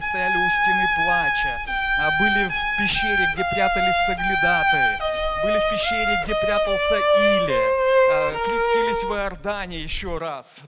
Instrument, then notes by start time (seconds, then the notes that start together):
violin
0.00 G#5
1.66 G5
2.49 G#5
2.94 G5
3.36 F5
4.17 G5
5.00 D#5
5.83 F5
6.28 D#5
6.67 D5
7.48 C5
8.32 A#4